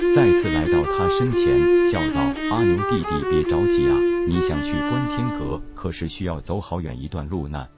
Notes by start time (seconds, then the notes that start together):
0.00 F4
0.42 D#4
0.65 F4
0.84 G4
1.32 F4
1.93 D#4
2.11 C#4
2.36 D#4
2.57 F4
2.78 G4
3.03 G#4
3.22 F#4
3.44 F4
4.33 F#4
4.51 D4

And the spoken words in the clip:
再次来到他身前，笑道：“阿牛弟弟，别着急啊！你想去观天阁，可是需要走好远一段路呢。